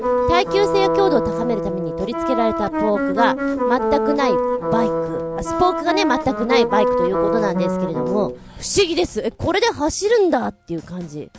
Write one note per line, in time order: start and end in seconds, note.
0.00 0.42 B3
0.45 2.10 E3
2.10 2.71 E4
2.71 2.92 D#4
2.93 3.14 C#4
3.15 3.35 C4
3.35 3.56 C#4
3.56 3.77 B3
3.77 4.17 A3
4.17 4.59 B3
4.60 5.43 E3
5.44 5.84 E4
5.84 6.26 D#4
6.26 6.46 G#3
6.47 6.68 A#3
6.68 7.10 B3
7.10 7.52 E3
7.53 7.91 F#3
7.91 8.33 B2